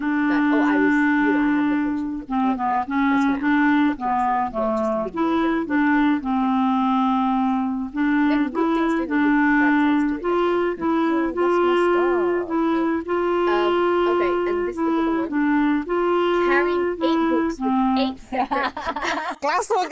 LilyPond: \new Staff \with { instrumentName = "clarinet" } { \time 4/4 \tempo 4 = 106 d'1 | c'8 b8 cis'4 d'4 b4 | a4 e'4 d'4 c'4~ | c'2 d'4 e'4 |
d'2 f'4 e'4 | f'2 e'4 f'4~ | f'2 e'4 d'4 | f'2 e'4 c'4 | }